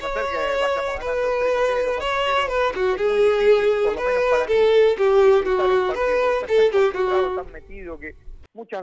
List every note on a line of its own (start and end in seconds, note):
0.00 0.99 C#5
1.01 2.00 B4
2.00 2.48 C#5
2.48 2.73 B4
2.75 2.97 F#4
2.97 3.96 G#4
3.97 4.46 B4
4.47 4.97 A4
4.97 5.45 G4
5.45 5.94 F#4
5.94 6.44 B4
6.48 6.72 A4
6.72 6.94 G4
6.94 7.43 F#4